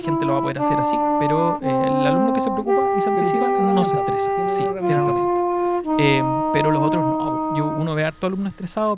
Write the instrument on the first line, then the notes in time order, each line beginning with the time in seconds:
saxophone
0.00 E4
0.54 D4
1.58 C4
2.64 G4
4.76 F4
5.81 D#4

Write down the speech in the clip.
gente lo va a poder hacer así, pero eh, el alumno que se preocupa y se anticipa no se estresa. tienen sí, tiene herramientas. Eh, pero los otros no. po. Yo, uno ve a harto alumno estresado,